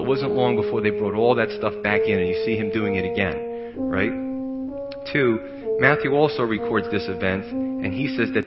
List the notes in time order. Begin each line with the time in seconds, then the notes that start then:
0.00 G#3
1.88 A3
2.79 A#3
3.76 C4
4.68 C#4
5.62 A3
6.57 A#3
7.50 C4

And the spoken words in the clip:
it wasn't long before they brought all that stuff back in, and you see him doing it again, right? Two, Matthew also records this event, and he says that